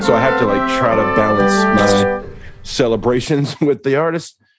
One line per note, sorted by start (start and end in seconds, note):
0.00 0.22 A3
0.00 1.34 C4
0.00 0.47 A4
0.00 0.44 F5
0.26 0.47 B3
0.46 0.89 C4
0.46 0.89 G4
0.46 0.89 E5
0.89 1.33 F#3
0.89 1.33 A4
0.89 2.21 D5
1.33 2.21 G3
1.33 1.54 B3
1.33 2.25 G4
1.54 1.76 A3
1.76 2.20 B3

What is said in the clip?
So I have to like try to balance my celebrations with the artist.